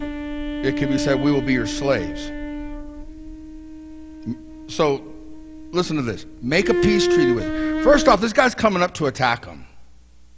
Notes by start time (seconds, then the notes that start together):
0.00 D4
3.02 D#4
6.62 F4
7.39 D#4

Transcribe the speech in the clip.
it could be said, We will be your slaves. So listen to this. Make a peace treaty with. First off, this guy's coming up to attack them.